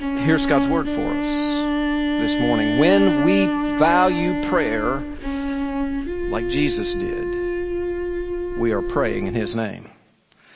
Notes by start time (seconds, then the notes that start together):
0.00 C#4
0.85 D4
5.22 C#4
6.07 F4